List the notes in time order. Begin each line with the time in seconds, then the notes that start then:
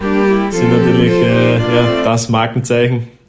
0.00 G3 A#3 D4 G4
0.28 E4
0.51 F3 C4 F4 A4
0.79 G4
1.04 F4 A4 C5
1.28 D#4 G4
1.57 A#3 D4 F4 D5
1.84 A3 C4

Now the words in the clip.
sind natürlich äh, ja, das Markenzeichen,